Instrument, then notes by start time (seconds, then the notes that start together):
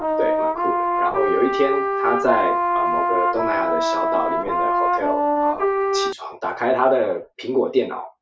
trombone
0.00 D#4
0.56 F4
1.13 G4
2.25 F4
3.35 E4
4.48 F4
5.00 D4
5.59 G4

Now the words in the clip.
对，蛮酷的。然后有一天他在呃某个东南亚的小岛里面的 hotel 啊 起床，打开他的苹果电脑。